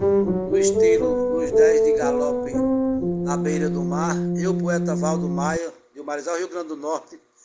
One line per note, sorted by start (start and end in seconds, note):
0.00 0.25 G3
0.26 0.50 F#3
0.50 0.74 G3
0.74 0.99 A3
0.99 1.50 B3
1.51 2.00 A3
2.00 2.51 B3
2.52 3.00 C4
3.00 5.53 F3